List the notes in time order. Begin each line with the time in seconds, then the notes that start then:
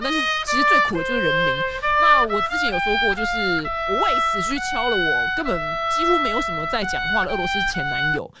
0.00 D#5
0.46 D5
0.94 C5
1.81 D5
2.28 E5
2.49 F5
2.71 G5
3.16 F5
3.64 E5
4.55 F#5
5.44 E5
6.81 F#5
7.28 G5
7.73 F#5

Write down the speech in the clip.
但是其实最苦的就是人民。那我之前有说过，就是我为此去敲了我根本几乎没有什么在讲话的俄罗斯前男友。